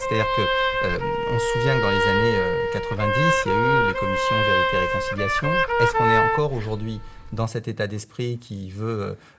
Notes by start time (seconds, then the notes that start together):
0.00 C5
0.99 A#4
2.98 C5
3.45 A#4
3.93 C5
5.17 D5
5.42 C5
5.67 A#4
5.93 A4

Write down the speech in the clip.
C'est-à-dire que euh, on se souvient que dans les années 90, euh, il y a eu les commissions vérité réconciliation. Est-ce qu'on est encore aujourd'hui dans cet état d'esprit qui veut,